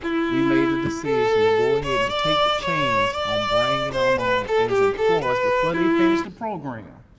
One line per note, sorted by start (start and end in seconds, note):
0.03 1.04 E4
1.04 1.82 A4
1.83 2.09 C#5
2.09 2.61 D5
2.61 3.13 C#5
3.13 3.91 D5
3.92 4.18 C5
4.18 4.44 B4
4.47 4.68 A4
4.68 4.94 G4
4.97 5.21 A4
5.21 5.73 B4
5.73 6.25 E4